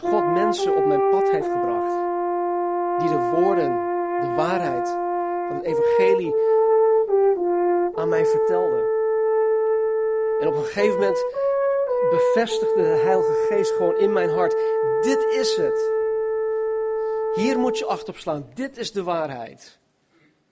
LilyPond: \new Staff \with { instrumentName = "horn" } { \time 4/4 \tempo 4 = 106 f'4 g'4. f'4.~ | f'1~ | f'2 ais'4 a'4~ | a'8 g'8 f'4 a'2~ |
a'2. b'4 | cis''4 b'4 a'2~ | a'1~ | a'1 | }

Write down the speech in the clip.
God mensen op mijn pad heeft gebracht. Die de woorden, de waarheid van het evangelie aan mij vertelden. En op een gegeven moment bevestigde de Heilige Geest gewoon in mijn hart: dit is het. Hier moet je acht op slaan. Dit is de waarheid.